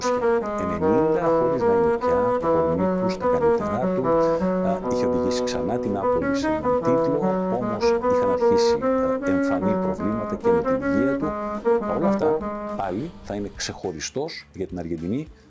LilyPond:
\new Staff \with { instrumentName = "bassoon" } { \time 4/4 \tempo 4 = 150 b8 ais8 gis4 dis4 e4 | ais4 b4 e4 fis4 | b8 ais8 gis8 fis8 e4 fis4 | b,2. b8 cis'8 |
dis'8 b8 e4 fis4 gis8 ais8 | b4 ais4 c'4 cis'4 | fis4 gis4 ais8 c'8 cis'4 | gis4 ais8 gis8 g8 dis8 gis4 | }